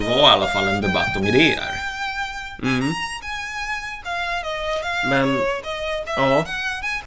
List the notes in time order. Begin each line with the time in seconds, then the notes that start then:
0.00 D#5
0.41 F5
0.81 G5
1.22 G#5
1.59 G5
2.64 G#5
2.81 A#5
3.21 G#5
4.04 F5
4.43 D#5
4.82 F5
5.21 C#5
5.63 D#5
6.06 E5
6.45 F#5
6.82 G#5